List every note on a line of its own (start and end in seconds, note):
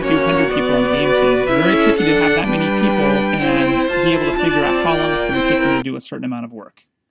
0.00 0.50 A#3
0.00 0.48 C#4
0.00 0.98 F#4
0.00 0.50 C#5
0.49 0.97 B3
0.49 1.48 B3
0.49 1.46 D5
0.98 1.47 F#4
0.98 1.71 B4
1.46 1.97 C#4
1.46 1.96 E4
1.46 1.95 E5
1.71 2.44 A4
1.97 2.41 D4
1.97 3.40 D4
1.97 2.43 F#5
2.41 3.38 G3
2.41 3.39 B4
2.41 3.88 G5
3.39 3.88 C4
3.39 3.89 E4
3.39 4.36 C5
3.88 4.12 F4
3.88 5.33 F4
3.88 4.85 A5
4.12 4.36 E4
4.37 4.61 D4
4.37 5.34 D5
4.61 4.85 C4
4.85 5.33 A#3
4.85 5.82 G5
5.33 5.82 C4
5.33 5.81 E4
5.33 5.58 C5
5.58 5.82 A#4